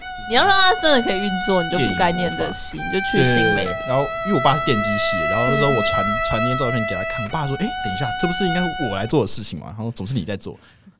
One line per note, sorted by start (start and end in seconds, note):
0.00 2.73 F#5
2.77 3.65 G5
3.65 7.29 E5
7.30 9.12 F#5